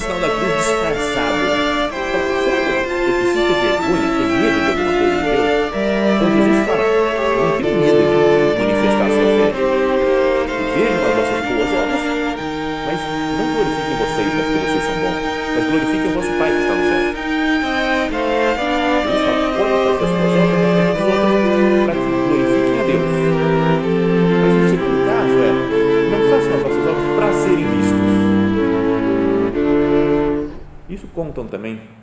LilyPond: <<
  \new Staff \with { instrumentName = "violin" } { \time 4/4 \tempo 4 = 63 e''4 f''4 g''4 a''4~ | a''8 g''8 f''4 e''2 | d''2 c''4 f''4~ | f''4 g''2.~ |
g''4 gis''4 g''4 f''4 | dis''4 d''2 c''4~ | c''8 ais'8 a'4 g'4 a'4 | f'4 e'2 d'4 | }
  \new Staff \with { instrumentName = "violin" } { \time 4/4 cis''4 d''4 c''4. d''8 | e''4. d''4. cis''4 | a'4 ais'8 a'8 g'4 c''4 | ais'1~ |
ais'2~ ais'8 dis''8 c''8 d''8~ | d''8 c''4. b'4 g'4~ | g'4. f'8 e'2 | d'2 cis'4 a4 | }
  \new Staff \with { instrumentName = "viola" } { \time 4/4 a'2 g'4 f'4 | e'4 f'8 a'8 ais'8 e'8 a'8 g'8 | f'4 d'4 dis'2 | d'4 dis'2.~ |
dis'4 f'4 dis'4. d'8 | dis'8 g'8 gis'4 g'8 f'8 e'4 | c'2. a4~ | a4 ais4 a8 g8 f4 | }
  \new Staff \with { instrumentName = "cello" } { \time 4/4 a4 d'4 e'4 f'4 | cis'4 d'4 g4 a4 | d4 g4 c'8 ais8 a4 | ais4 dis2. |
dis'4 d'4 dis'8 c'8 a8 b8 | c'4 f4 g4 c4 | e4 f4 c4 cis4 | d4 g,4 a,4 d4 | }
>>